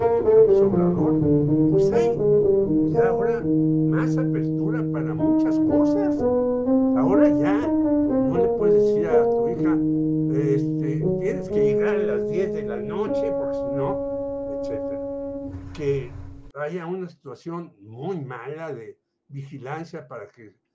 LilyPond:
\new Staff \with { instrumentName = "tuba" } { \time 4/4 \tempo 4 = 124 ais8 a8 g8 f8 dis8 d8 dis8 g8 | ais8 gis8 g8 dis8 ais4 dis4~ | dis2~ dis8. dis'4 d'16~ | d'8. b4 c'4 d'4 dis'16~ |
dis'16 d'8 c'8 ais8 gis4 ais4 dis16~ | dis2~ dis8. fis4 gis16~ | gis2. cis'4~ | cis'1 | }